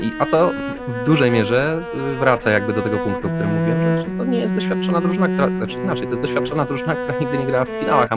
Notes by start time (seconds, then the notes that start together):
0.00 D#4
0.38 C#4
0.77 B3
1.63 A#3
2.41 B3
3.23 E3
4.05 F#3
5.68 B2
6.49 B3
7.66 A3